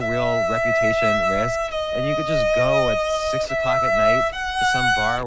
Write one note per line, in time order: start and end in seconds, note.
0.00 1.71 E5
1.71 3.45 D#5
3.49 4.32 E5
4.32 5.19 F#5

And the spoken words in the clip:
real reputation risk. And you could just go at six o'clock at night to some bar